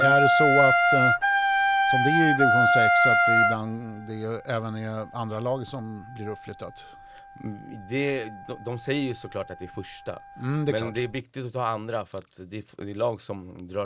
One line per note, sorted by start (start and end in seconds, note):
0.00 1.18 F5
1.20 2.38 G5
2.38 3.55 F5
3.55 11.19 G5